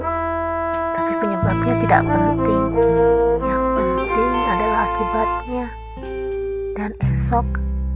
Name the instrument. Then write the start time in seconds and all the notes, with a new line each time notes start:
trombone
0.00 E4
2.07 D4
2.36 C4
2.73 A#3
3.39 C4
4.08 F4